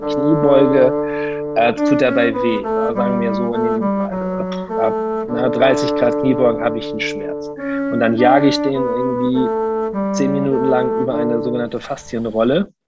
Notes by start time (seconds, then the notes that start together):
0.00 D3
1.75 D4
2.04 C#4
2.32 B3
2.62 A3
2.94 G3
3.51 A3
3.79 G3
4.10 F#3
4.67 A3
5.27 D3
7.56 C#4
8.17 D4
8.73 B3
9.33 A3
9.92 G3
10.49 A3
11.07 D3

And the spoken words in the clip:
Kniebeuge, äh, tut dabei weh. Ja, sagen wir so, in den, also, ab na, 30 Grad Kniebeugen habe ich einen Schmerz. Und dann jage ich den irgendwie zehn Minuten lang über eine sogenannte Faszienrolle.